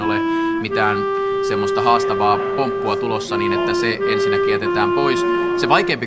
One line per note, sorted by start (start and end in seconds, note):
0.00 0.65 E4
0.68 3.28 G4
3.28 3.94 F4
3.97 4.61 G4
4.61 5.93 F4